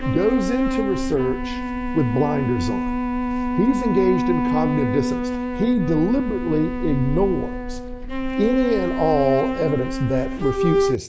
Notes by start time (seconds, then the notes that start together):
0.00 C4
1.16 B3
8.08 C4
10.40 G4